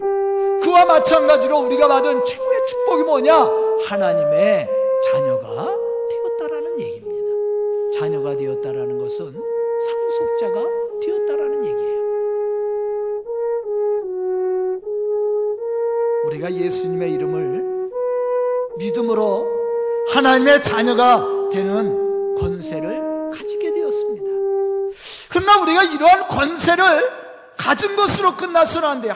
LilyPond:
\new Staff \with { instrumentName = "horn" } { \time 4/4 \tempo 4 = 77 g'4 c''4 b'4 c''8 b'8 | a'4 d''4 c''4 ais'4~ | ais'4 gis'2. | ais'2 gis'2~ |
gis'4 ais'8 gis'8 fis'4 gis'4 | ais'4 fis'2 b'4 | ais'2~ ais'8 gis'8 g'4~ | g'4 dis'4 gis'4 g'4 | }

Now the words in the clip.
그와 마찬가지로 우리가 받은 최고의 축복이 뭐냐? 하나님의 자녀가 되었다라는 얘기입니다. 자녀가 되었다라는 것은 상속자가 되었다라는 얘기예요. 우리가 예수님의 이름을 믿음으로 하나님의 자녀가 되는 권세를 가지게 되었습니다. 그러나 우리가 이러한 권세를 가진 것으로 끝나서는 안 돼요.